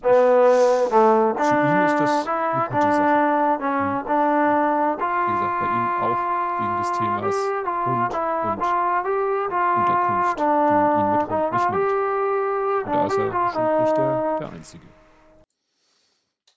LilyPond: \new Staff \with { instrumentName = "trombone" } { \time 4/4 \tempo 4 = 133 b2 a4 d'4~ | d'4 e'4 d'2 | cis'4 d'2 f'4~ | f'1 |
g'4 f'4 e'4 f'4 | g'4 f'2 d'4~ | d'4 dis'8 f'8 g'2~ | g'8 d'8 g'8 f'8 dis'2 | }